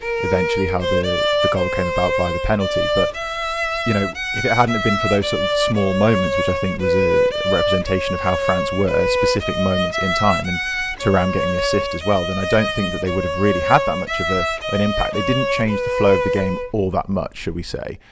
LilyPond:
\new Staff \with { instrumentName = "violin" } { \time 4/4 \tempo 4 = 115 ais'4. c''8 d''4 c''4~ | c''4 d''4 e''2 | fis''4 e''4 d''4 cis''4~ | cis''4 b'4 d''4 cis''4~ |
cis''4 b'4 dis''4 e''4 | fis''4 cis''2 dis''4~ | dis''4 cis''2 e''4 | dis''4 cis''4 b'2 | }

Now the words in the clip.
eventually how the the goal came about via the penalty. But you know, if it hadn't have been for those sort of small moments, which I think was a representation of how France were, specific moments in time, and Thuram getting the assist as well, then I don't think that they would have really had that much of a, an impact. They didn't change the flow of the game all that much, should we say.